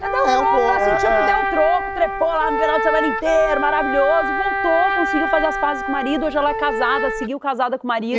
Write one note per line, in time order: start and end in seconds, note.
0.00 2.40 G4
2.40 3.21 A4
3.24 6.46 G4
6.46 7.27 A4